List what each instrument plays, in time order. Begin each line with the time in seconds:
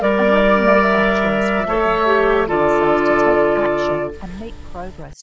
0.00 bassoon G3, clarinet A#4, flute D5, oboe D5
0.82 flute E5
1.66 bassoon A3, clarinet A4, oboe C#5
2.05 clarinet G4
2.47 bassoon D3, clarinet F4, oboe A4, flute D5